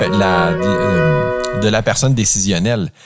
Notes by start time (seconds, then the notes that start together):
0.00 F#3 F#4 A#4
0.08 C#5
0.57 B3 B4 D#5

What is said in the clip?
la, la, personne décisionnelle.